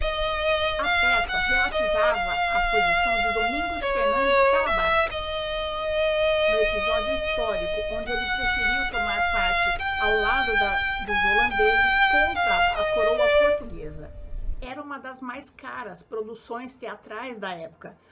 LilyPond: \new Staff \with { instrumentName = "violin" } { \time 4/4 \tempo 4 = 141 dis''2 f''4 fis''4 | dis''4 f''2.~ | f''4 cis''2 e''4 | dis''1~ |
dis''2. fis''4~ | fis''4 f''2 g''4~ | g''2 gis''4 g''4~ | g''4 f''4 dis''4 d''4 | }